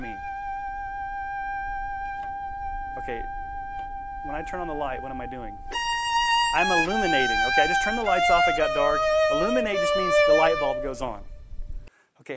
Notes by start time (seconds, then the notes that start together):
0.00 G5
5.73 A#5
6.57 G#5
6.89 G5
8.05 F5
8.59 D#5
9.73 D5